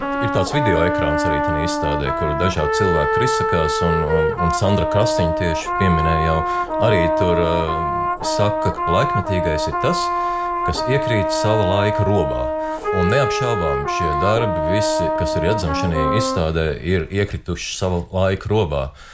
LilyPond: \new Staff \with { instrumentName = "trombone" } { \time 4/4 \tempo 4 = 117 cis'4 d'2. | e'4 a'2. | ais'8 f'8 dis'2 f'4~ | f'4 dis'2 f'4 |
dis'4 f'4 dis'4 f'4~ | f'4 dis'2.~ | dis'4 gis'2 f'4 | dis'2~ dis'8 cis'8 c'4 | }